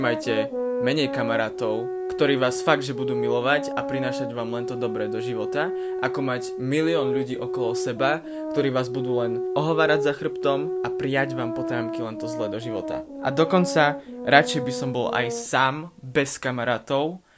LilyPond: \new Staff \with { instrumentName = "horn" } { \time 4/4 \tempo 4 = 124 dis'8 cis'8 b4 cis'4 fis'4~ | fis'2 gis'4 cis'4~ | cis'4 fis'2.~ | fis'2 gis'4 fis'4~ |
fis'8 e'8 dis'4 fis'2 | gis'4 fis'2 e'4~ | e'4 dis'4 e'8 dis'8 cis'4~ | cis'4 b2 ais4 | }